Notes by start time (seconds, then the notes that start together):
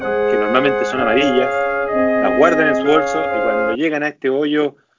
0.00 G#3 G#4 C5 F#5
0.95 C#4 C#5 F5
1.87 C4 D#5
2.83 C#4 C#5 F5
3.29 C5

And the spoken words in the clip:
que normalmente son amarillas, las guardan en su bolso, y cuando llegan a este hoyo